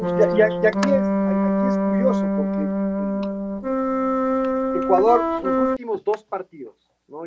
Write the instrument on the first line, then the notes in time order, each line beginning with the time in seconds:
bassoon
0.00 F3
0.72 G3
3.62 C4
5.05 E4
5.42 C4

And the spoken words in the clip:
Y, aquí, es, aquí es curioso porque eh, Ecuador, sus últimos dos partidos, ¿no?